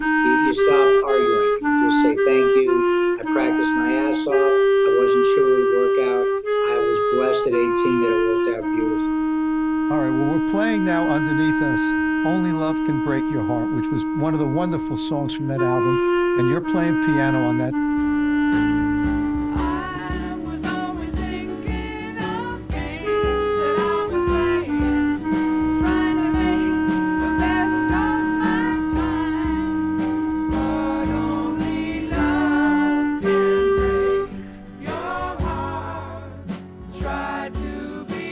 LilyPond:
\new Staff \with { instrumentName = "clarinet" } { \time 4/4 \tempo 4 = 56 dis'8 g'8 gis'8 d'8 g'8 f'8 dis'4 | g'2 gis'4 f'4 | dis'1~ | dis'2~ dis'8 f'4 dis'8~ |
dis'8 d'2 dis'4.~ | dis'4. gis'4 f'8 d'8 dis'8~ | dis'1~ | dis'2 d'4 g'4 | }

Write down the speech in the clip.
you, you stop arguing and you just say, Thank you. I practiced my ass off. I wasn't sure it would work out. I was blessed at 18 that it worked out beautifully. All right. Well, we're playing now underneath us. Only Love Can Break Your Heart, which was one of the wonderful songs from that album. And you're playing piano on that.